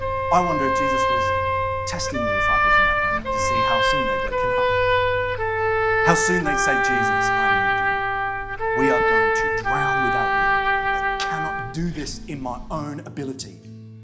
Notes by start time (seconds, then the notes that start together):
0.00 C5
2.12 D5
3.24 C5
4.31 B4
5.38 A4
6.43 G4
8.59 A4
9.63 G4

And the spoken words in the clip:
I wonder if Jesus was testing the disciples in that moment to see how soon they'd wake him up. How soon they'd say, Jesus, I need you. We are going to drown without you. I cannot do this in my own ability.